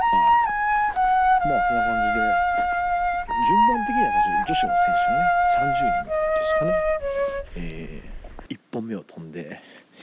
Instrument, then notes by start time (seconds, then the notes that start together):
flute
0.00 A#5
0.45 G#5
0.94 F#5
1.39 F5
3.27 A#5
3.74 G#5
4.45 F#5
4.66 F5
6.06 D#5
6.99 C#5